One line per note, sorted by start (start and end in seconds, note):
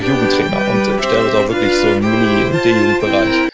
0.00 0.47 B3
0.00 0.50 D4
0.00 0.50 G4
0.00 0.98 G5
0.47 0.97 G3
0.47 1.52 G4
0.47 1.00 B4
0.98 1.50 C4
0.98 1.50 C5
0.98 1.48 E5
1.49 2.00 D4
1.49 2.01 F4
1.49 2.01 B4
1.49 1.99 F5
2.01 2.52 E4
2.01 2.51 G4
2.01 3.24 C5
2.01 2.52 G5
2.52 3.02 F4
2.52 3.01 F4
2.52 3.00 A5
3.00 3.49 C4
3.00 3.49 E4
3.00 3.49 G5
3.24 3.49 A#4